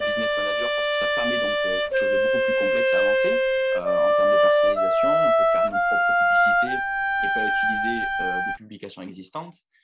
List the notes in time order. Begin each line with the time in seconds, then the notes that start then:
0.00 D5
1.90 C5
3.83 D5
4.74 E5
5.71 F5
6.65 G5